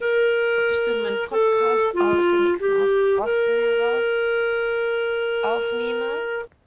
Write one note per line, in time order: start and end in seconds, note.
0.00 1.29 A#4
1.31 1.93 A4
1.93 2.57 F4
2.59 3.22 G4
3.22 6.45 A#4